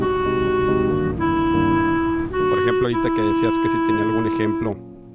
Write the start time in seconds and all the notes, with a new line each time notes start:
0.00 F#4
1.17 E4
2.29 F#4
2.90 E4